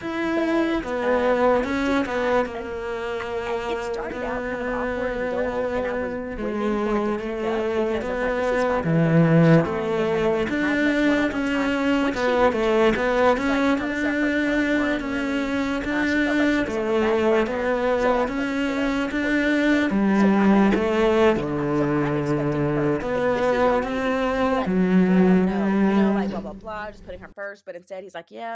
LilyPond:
\new Staff \with { instrumentName = "cello" } { \time 4/4 \tempo 4 = 73 e'4 b4 cis'8 b8 ais4~ | ais4 b2~ b8. gis16~ | gis8. a4 b4 e4 a16~ | a8. d'4 cis'4 b8 a8 b16~ |
b16 cis'8 d'4. cis'4 d'8.~ | d'16 a4 b4 cis'4 d'8.~ | d'16 g4 a8. d2 | b4 c'4 fis4 g4 | }